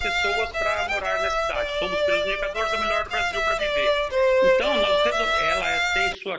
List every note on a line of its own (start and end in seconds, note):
0.00 0.50 F5
0.53 0.76 E5
0.76 0.88 F5
0.88 1.00 G5
1.04 1.54 E5
1.54 2.54 D5
2.54 3.05 E5
3.10 3.33 F5
3.33 3.58 E5
3.58 4.10 D5
4.10 4.61 C5
4.61 5.11 D5
5.11 5.62 E5
5.62 6.13 F5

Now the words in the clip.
pessoas para morar na cidade. Somos, pelos indicadores, a melhor do Brasil para viver. Então, nós ela tem sua